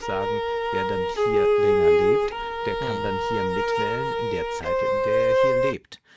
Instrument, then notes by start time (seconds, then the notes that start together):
violin
0.00 A#4
1.15 G#4
2.31 A#4
4.64 C5